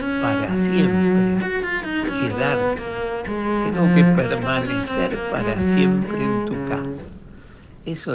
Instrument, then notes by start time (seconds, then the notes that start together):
cello
0.00 C#4
0.47 F#3
1.41 F#4
1.63 F4
1.83 D#4
2.08 C#4
2.30 B3
2.78 A#3
3.27 G#3
3.72 F3
4.20 A#3
4.42 C4
4.65 C#4
4.87 C4
5.13 A#3
5.38 G#3
5.56 F#3
6.07 G#3
6.51 C#3